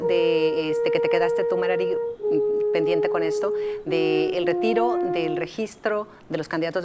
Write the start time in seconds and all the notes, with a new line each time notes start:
0.00 A#4
2.19 G#4
3.85 F#4
4.38 F4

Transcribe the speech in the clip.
de este, que te quedaste tú, Merari, mm, pendiente con esto, del retiro del registro de los candidatos